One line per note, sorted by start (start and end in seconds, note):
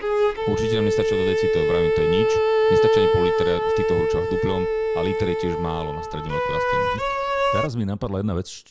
0.00 0.35 G#4
0.36 6.29 A4
6.29 6.98 B4
6.98 7.67 C#5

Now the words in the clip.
Určite nám nestačí do deci, to je, vravím, to je nič. Nestačí ani pol liter v týchto horúčavách duplom a liter je tiež málo na stredne veľkú rastlinu. Teraz mi napadla jedna vec,